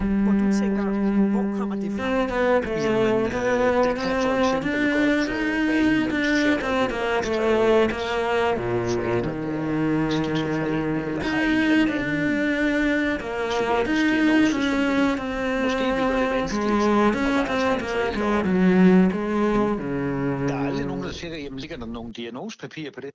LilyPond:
\new Staff \with { instrumentName = "cello" } { \time 4/4 \tempo 4 = 91 g2. c'8 b8 | a4 b4 c'4 d'4 | dis'4~ dis'16 d'8. c'8 ais8 a4 | ais4 ais,4 dis2~ |
dis4 dis'4 d'2 | ais4 dis'4 cis'4 c'4~ | c'4 gis4 cis'8 c'8 ais8 gis8 | fis4 gis4 cis2 | }